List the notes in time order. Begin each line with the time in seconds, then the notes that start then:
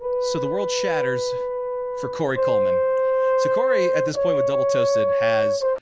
0.00 B4
2.34 C5
4.13 C#5
5.61 C5